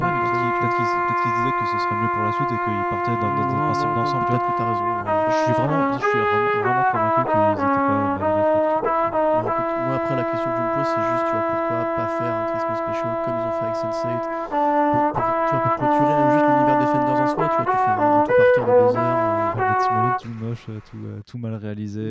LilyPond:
\new Staff \with { instrumentName = "trombone" } { \time 4/4 \tempo 4 = 95 f'1~ | f'1 | dis'4 cis'8 gis'4 fis'8 e'8 dis'8 | cis'4 dis'4 e'8 dis'8 e'4~ |
e'1~ | e'2. d'4 | e'4 d'2~ d'8 e'8 | fis'8 d'8 b'8 b8 e'4 fis'4 | }